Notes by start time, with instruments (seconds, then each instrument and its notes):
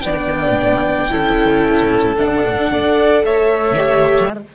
0.00 cello B3, viola D4, violin D5 G5
1.09 cello C#4, viola E4, violin A4
2.16 cello D4, viola D4, violin F#5
2.71 viola A4, violin D5
3.23 cello A3, violin C#5 E5
3.76 viola G4